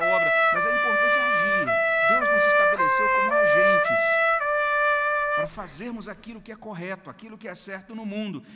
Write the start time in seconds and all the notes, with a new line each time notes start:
0.00 E5
0.55 D5
1.66 E5
2.20 D5
2.77 C5
3.30 D5
3.84 E5
4.40 D5